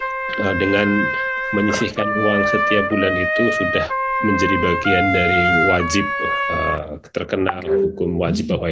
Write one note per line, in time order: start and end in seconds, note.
0.00 1.93 C5
1.96 2.90 D5
2.90 3.87 D#5
3.89 4.83 C5
4.83 5.78 F5
5.78 6.75 C#5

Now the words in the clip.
uh, dengan menyisihkan uang setiap bulan itu sudah menjadi bagian dari wajib uh, terkenal hukum wajib bahwa